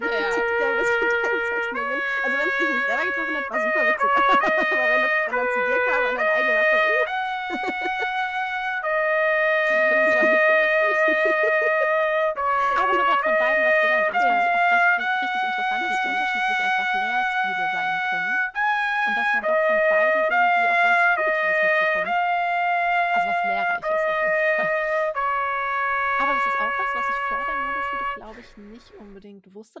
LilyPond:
\new Staff \with { instrumentName = "trumpet" } { \time 4/4 \tempo 4 = 68 ais'2 cis''2 | dis''8 cis''8 dis''4 b'4 dis''4 | fis''2 dis''2~ | dis''2 cis''4 dis''4 |
f''4 fis''2.~ | fis''4 gis''4 dis''4 f''4 | dis''4 f''2 dis''4~ | dis''8 cis''2.~ cis''8 | }